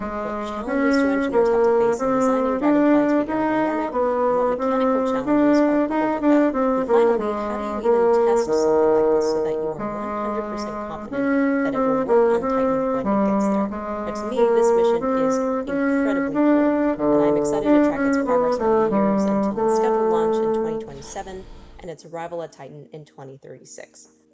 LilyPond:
\new Staff \with { instrumentName = "bassoon" } { \time 4/4 \tempo 4 = 92 gis4 cis'4 ais4 c'4 | d'4 dis'4 b4 c'4 | d'4 dis'8 d'8 c'8 ais8 gis4 | ais4 dis2 gis4~ |
gis4 cis'4 c'8 ais8 c'4 | g4 gis4 ais4 c'4 | cis'4 d'4 d4 d'8 cis'8 | b8 a8 g4 a2 | }